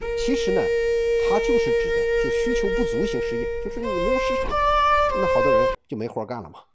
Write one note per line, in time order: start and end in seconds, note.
0.01 3.83 A#4
3.83 4.47 C5
4.50 5.10 D5
5.10 5.74 C5